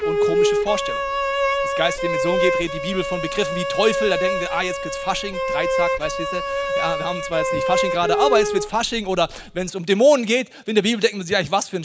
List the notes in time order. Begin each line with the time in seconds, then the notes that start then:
0.00 G#4
0.66 C#5
1.97 C5
2.66 C#5
5.32 C5
6.00 C#5
7.32 C5
8.02 G#4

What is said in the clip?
und komische Vorstellungen es Geistdimension geht, redet die Bibel von Begriffen wie Teufel. Da denken wir, ah, jetzt es Fasching, Dreizack, weißt du, ja, wir haben zwar jetzt nicht Fasching gerade, aber jetzt wird Fasching. Oder wenn es um Dämonen geht, in der Bibel denken wir sich, was für ein